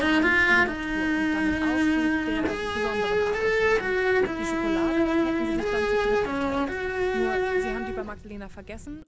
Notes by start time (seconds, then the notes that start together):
0.00 D#4
0.22 F4
0.66 D#4
2.46 G#4
3.34 A4
3.79 F#4
4.26 E4
5.59 G#4
6.25 C#4
6.67 F#4